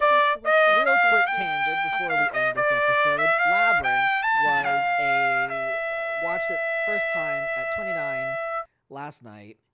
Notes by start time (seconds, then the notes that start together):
0.00 D5
0.44 D#5
0.85 F5
1.26 G5
2.09 F5
2.33 D#5
2.56 D5
3.17 E5
3.39 F5
3.83 G5
4.23 A5
4.64 F5
5.49 E5